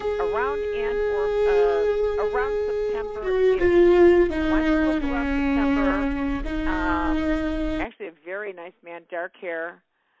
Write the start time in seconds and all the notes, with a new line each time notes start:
0.00 G#4
3.22 F#4
3.58 F4
4.30 D#4
5.00 C#4
6.44 D#4